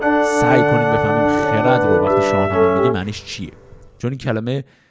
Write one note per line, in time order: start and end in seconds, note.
0.00 2.50 D4
0.00 0.47 D4
0.00 1.62 A4
0.00 2.05 F#5
0.47 1.15 D3
1.16 1.39 D4
1.39 1.62 C#4
1.62 1.84 B3
1.62 2.52 B4
1.84 2.07 A3
2.05 2.53 G3
2.05 2.96 E5
2.50 2.99 A3
2.50 2.96 C#4
2.50 2.75 A4
2.76 2.99 G4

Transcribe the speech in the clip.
سعی کنیم بفهمیم خرد رو. وقتی شاهنامه میگه معنیش چیه؟ چون این کلمه